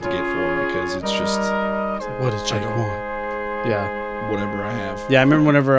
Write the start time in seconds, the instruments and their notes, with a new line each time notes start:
0.00 bassoon C#3, clarinet F4, oboe G#4, flute C#5
0.99 bassoon G3, clarinet D#4, oboe A#4, flute D#5
1.99 bassoon G#3, oboe G#4, flute C5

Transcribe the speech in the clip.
to get for because it's just It's like, what does Jake want? Yeah, whatever I have. yeah. I remember whenever